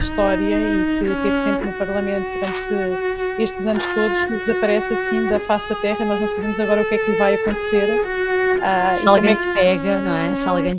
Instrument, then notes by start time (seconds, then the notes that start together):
cello
0.00 D#4
1.07 C#4
1.64 F#4
3.76 F4
4.26 F#4
5.36 G#4
6.42 A4
7.50 G#4
8.04 F#4
8.58 F4
9.64 C#4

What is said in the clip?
história e que teve sempre no Parlamento durante estes anos todos desaparece assim da face da Terra, nós não sabemos agora o que é que lhe vai acontecer. Uh, Se alguém é que... pega, não é? Se alguém